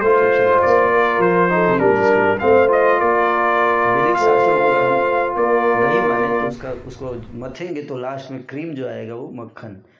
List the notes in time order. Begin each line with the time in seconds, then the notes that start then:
0.00 A3 F4 C5
0.62 A#3 D5
0.91 A#4
1.18 F3 C5
1.49 D#4 A4
1.78 G3 D4 A#4
2.39 A3 C4 C5 F5
2.67 F4 D#5
2.98 A#3 A#4 D5
4.14 A3 C5 F5
5.35 A#3 A#4 D5